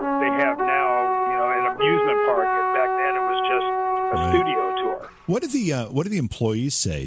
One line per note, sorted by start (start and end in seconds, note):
0.00 0.58 C#4
0.58 1.76 F#4
1.78 2.36 G#4
2.36 5.00 F#4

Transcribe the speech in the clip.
they have now, you know, an amusement park. Back then, it was just a right. studio tour. What did the uh, What did the employees say?